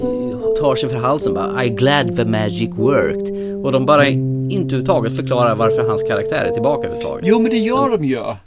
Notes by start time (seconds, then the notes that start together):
0.00 B3
0.40 A3
1.20 G3
2.00 F3
2.77 G3
3.97 C3
5.58 A3
6.41 A#3
7.21 A3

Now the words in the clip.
tar sig för halsen bara I glad the magic worked. Och de bara inte överhuvudtaget förklarar varför hans karaktär är tillbaka överhuvudtaget. Jo men det gör de ju.